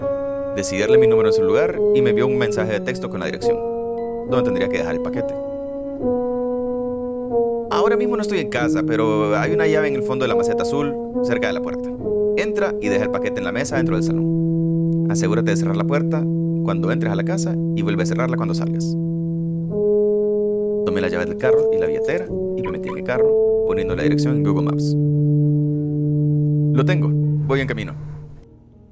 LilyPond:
\new Staff \with { instrumentName = "tuba" } { \time 4/4 \tempo 4 = 70 cis'4 a4 gis4 fis4 | ais4 b4 cis'4 b4~ | b8 ais8 gis4 dis4 gis4 | ais4 b4 gis4 b4 |
e1~ | e2. gis4~ | gis4 a4 fis4 a4 | d1 | }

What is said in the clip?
Decidí darle mi número en su lugar y me envió un mensaje de texto con la dirección, donde tendría que dejar el paquete. Ahora mismo no estoy en casa, pero hay una llave en el fondo de la maceta azul, cerca de la puerta. Entra y deja el paquete en la mesa dentro del salón. Asegúrate de cerrar la puerta cuando entres a la casa y vuelve a cerrarla cuando salgas. Tomé la llave del carro y la billetera y me metí en el carro, poniendo la dirección en Google Maps. Lo tengo, voy en camino.